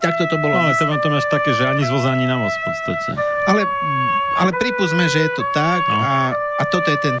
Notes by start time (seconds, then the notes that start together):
0.00 E5
0.90 D5
1.81 E5
3.16 D5
3.59 C#5
4.51 B4
5.39 C#5
6.30 D5